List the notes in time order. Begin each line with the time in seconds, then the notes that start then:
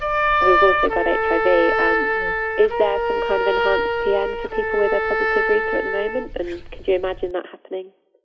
0.00 D5
0.89 A4
2.69 A#4
4.50 A4